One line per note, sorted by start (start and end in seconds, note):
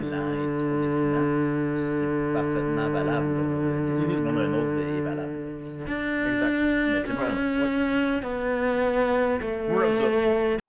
0.00 5.87 D3
5.87 7.04 D4
7.06 8.22 C#4
8.22 9.40 B3
9.41 10.58 A3